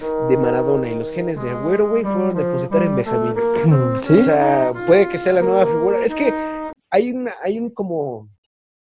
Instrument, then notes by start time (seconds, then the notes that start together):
bassoon
0.00 D#3
1.35 G#3
2.03 G3
2.33 F3
2.70 G3
3.04 A3
3.34 A#3
3.69 C4
4.03 C#4
4.39 D#4
4.73 F4
5.39 A#3
6.07 D#4